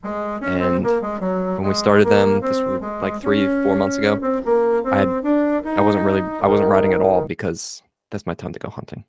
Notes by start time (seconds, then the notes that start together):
0.03 G#3
0.40 C#4
0.59 C4
0.83 A#3
1.01 G#3
1.20 F#3
1.62 G#3
2.03 A#3
2.41 C4
2.80 G#3
3.22 C#4
4.21 C4
4.45 A#3
4.83 C4
5.22 D4
5.63 D#4
6.45 D#3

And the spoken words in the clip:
And when we started them, this was like three, four months ago, I had, I wasn't really, I wasn't riding at all because that's my time to go hunting.